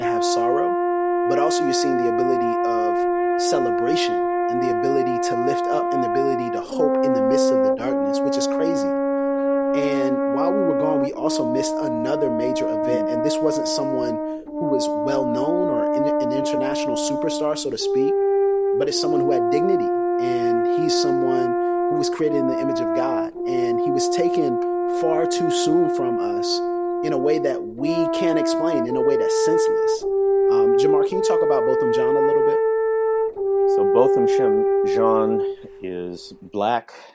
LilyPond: \new Staff \with { instrumentName = "horn" } { \time 4/4 \tempo 4 = 54 f'1~ | f'2 c'4 cis'4~ | cis'2 dis'2~ | dis'4 d'2. |
g'4 f'2. | e'4 f'2.~ | f'4 e'4 a'4 g'4 | a'2 g'2 | }